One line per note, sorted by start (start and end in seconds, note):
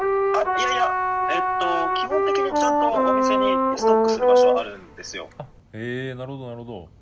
0.00 0.42 G4
0.45 2.10 F#4
2.10 2.51 G4
2.51 2.93 D4
2.95 3.78 C4
3.79 4.18 A3
4.18 4.59 B3